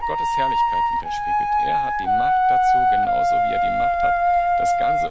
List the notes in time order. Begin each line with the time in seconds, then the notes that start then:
0.00 A#5
1.03 G#5
2.04 F#5
3.05 F5